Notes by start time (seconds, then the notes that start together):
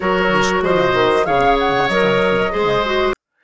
0.00 F#3 F#4 A#4 C#5
0.62 F3 C5 D#5
0.93 D#3
1.25 C#3 G#4 C#5 F5
1.59 F#5
1.88 F#3 A#4 D#5
2.51 G#3 G#4 C5
2.85 F#4